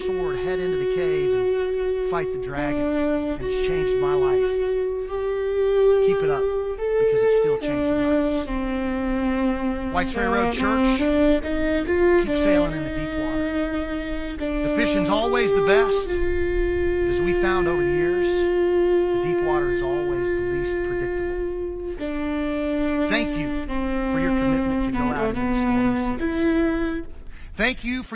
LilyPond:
\new Staff \with { instrumentName = "viola" } { \time 4/4 \tempo 4 = 71 fis'2. d'4 | fis'2 g'2 | a'4 d'4 c'2 | ais8 c'8 d'8 dis'8 f'8 d'8 dis'4~ |
dis'4 d'4 g'4 f'4~ | f'1~ | f'2 d'2 | c'4. b16 a16 b4 e'4 | }